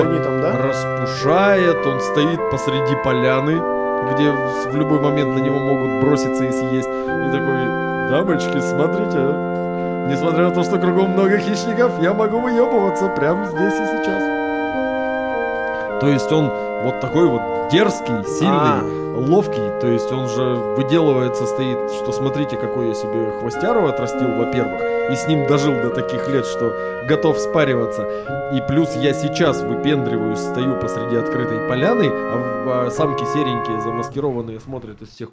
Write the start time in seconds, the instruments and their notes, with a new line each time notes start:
0.00 tuba C3, trombone G4, horn C5, trumpet E5
1.15 tuba G3, horn B4, trumpet D5
1.77 trombone F4
2.33 tuba A3, trombone E4, horn A4, trumpet C5
3.50 tuba B3, trombone D4, horn G4, trumpet D5
4.69 tuba C4, trombone C4, trumpet E5
7.06 tuba E3, trumpet G5
8.24 tuba F3, horn A4, trumpet F5
12.34 tuba A#3, trombone D4, horn A#4
13.52 tuba D#4, trombone D#4, trumpet G5
14.11 tuba D4
14.72 tuba C4, horn C5
15.31 tuba A#3
15.87 tuba G#3, trumpet F5
17.07 tuba A#3, trombone D4, horn A#4
18.22 tuba D#3, trombone G4, trumpet D#5
19.40 tuba G#3, trombone G#4, horn C5
23.52 tuba C#4, horn C#5, trumpet F5
24.12 tuba C4
24.70 tuba A#3, trombone A#4
25.31 tuba G#3
25.88 tuba F#3, trumpet D#5
27.04 tuba G#3, trombone G#4, horn C5
28.22 tuba C#3, horn C#5, trumpet F5
28.86 tuba D#3
29.39 tuba F3, trombone C#4, horn G#4
30.59 tuba F#3, horn A#4, trumpet D#5
31.16 tuba D#3
31.76 tuba G#3, trombone C4, horn G#4
32.95 tuba C#3, trombone F4, trumpet C#5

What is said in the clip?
они там, да? распушает, он стоит посреди поляны, где в в любой момент на него могут броситься и съесть. И такой, дамочки, смотрите, несмотря на то, что кругом много хищников, я могу выебываться прямо здесь и сейчас. То есть он вот такой вот дерзкий, сильный, А. ловкий. То есть он же выделывается, стоит, что смотрите, какой я себе хвостяру отрастил, во-первых. И с ним дожил до таких лет, что готов спариваться. И плюс я сейчас выпендриваюсь, стою посреди открытой поляны, а, а самки серенькие, замаскированные, смотрят из всех